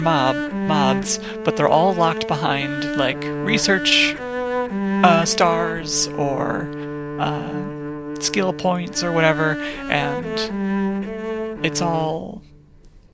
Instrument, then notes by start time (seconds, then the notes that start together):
cello
0.00 D4
0.50 G3
1.04 A3
2.60 D4
3.11 D3
3.63 D4
4.17 B3
4.69 G3
5.23 A3
5.79 D3
8.93 D4
9.75 C#4
9.97 B3
10.23 A3
10.49 G3
11.05 A3
11.56 D3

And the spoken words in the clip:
mob mods but they're all locked behind like research uh, stars or uh, skill points or whatever and it's all